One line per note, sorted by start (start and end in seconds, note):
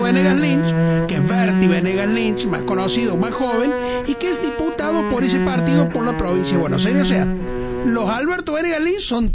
0.00 0.37 F#3
0.37 1.08 E3
1.08 1.82 F#3
1.83 3.31 B2
3.31 4.05 B3
4.05 4.79 A#3
4.80 5.17 G#3
5.19 5.53 F#3
5.53 5.90 E3
5.93 6.28 D#3
6.28 6.65 C#3
6.66 7.40 F#3
7.40 8.14 B2